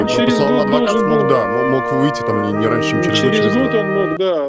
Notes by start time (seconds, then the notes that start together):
0.00 B3 D#4 G#4 D#5
0.85 A#3 F4 A#4 D5
2.50 D#3 G4 D#5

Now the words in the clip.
он по словам адвокатов, мог, был... да, мог выйти там не, не раньше, чем через, через год, через год два. он мог, да,